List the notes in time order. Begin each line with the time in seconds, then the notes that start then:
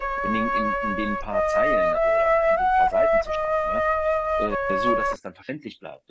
0.00 C#5
1.31 D#5
1.94 E5
2.56 F#5
2.91 E5
3.25 D#5
4.50 C#5